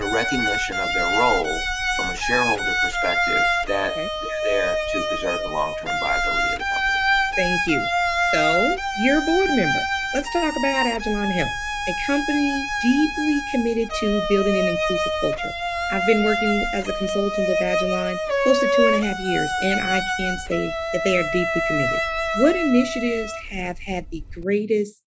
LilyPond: \new Staff \with { instrumentName = "violin" } { \time 4/4 \tempo 4 = 82 fis''4 f''4 fis''4 gis''8 fis''8 | f''4 dis''2. | f''4 g''4 gis''8 f''4. | g''2 ais''4 gis''4~ |
gis''2. dis''4~ | dis''4 f''2 dis''4~ | dis''4 cis''4 fis''2 | e''1 | }